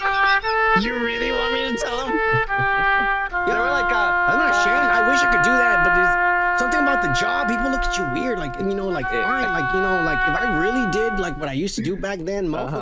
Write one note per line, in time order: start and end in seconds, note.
0.00 0.40 G4
0.43 0.81 A4
0.81 2.04 A#4
2.05 2.47 A4
2.47 3.29 G4
3.31 9.00 F4
9.00 11.47 F#4